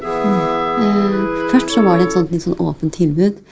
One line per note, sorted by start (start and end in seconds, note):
0.00 1.71 E3
0.00 1.11 B3
0.00 1.68 G#4
0.00 1.11 E5
1.11 2.22 E4
1.11 1.66 B4
1.67 2.26 C#3
1.67 2.25 A4
1.67 2.23 C#5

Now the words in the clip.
Eh, først så var det et sånt litt sånn åpent tilbud.